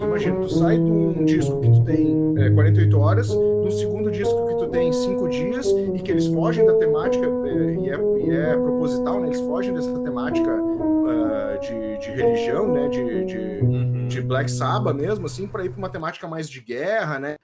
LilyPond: \new Staff \with { instrumentName = "tuba" } { \time 4/4 \tempo 4 = 128 gis8 fis8 e4. dis8 cis8 ais,8 | dis4 gis,2 gis4~ | gis4 ais4 b2 | g8 fis8 e4 a4 b4 |
e8 fis8 gis8 e8 b2~ | b2 e'4 dis'4 | cis'2 ais4 b4 | fis4 b,2. | }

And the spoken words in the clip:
Tu imagina, tu sai de um disco que tu tem é, 48 horas, de um segundo disco que tu tem cinco dias, e que eles fogem da temática, é, e, é, e é proposital, né? Eles fogem dessa temática uh, de, de religião, né? De, de, uhum. de Black Sabbath mesmo, assim, para ir para uma temática mais de guerra, né?